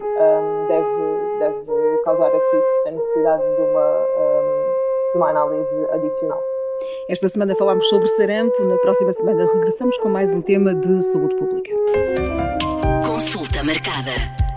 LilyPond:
\new Staff \with { instrumentName = "horn" } { \time 4/4 \tempo 4 = 144 gis'1 | ais'4 c''2 ais'4 | c''1~ | c''1~ |
c''2 a'2 | b'2 a'4. b'8 | a'8 g'8 fis'2. | gis'4 fis'8 e'8 dis'2 | }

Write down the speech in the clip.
um, deve, deve causar aqui a necessidade de uma, um, de uma análise adicional. Esta semana falámos sobre sarampo, na próxima semana regressamos com mais um tema de saúde pública. Consulta marcada.